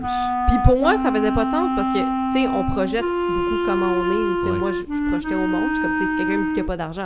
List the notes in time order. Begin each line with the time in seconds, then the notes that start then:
0.00 B3
0.79 C4
2.98 F4
4.86 D4
5.22 D#4